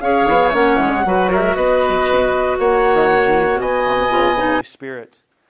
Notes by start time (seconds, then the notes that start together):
0.00 C#4 G#4 C#5 F5
0.28 B3
0.51 A#3 C#4 F#5
0.79 G#3
1.05 F#3 F#4 B4
1.30 A#4 E5
1.55 B3 B4 D#5
2.58 A#3 C#5 F#5
3.60 B3 D#5 G#5
4.10 F4
4.37 D#4